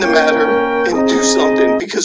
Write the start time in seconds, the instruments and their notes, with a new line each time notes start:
0.00 tuba A#3, trombone C#4, horn A#4, trumpet G5
0.91 tuba C4, trombone D#4, horn G#4, trumpet D#5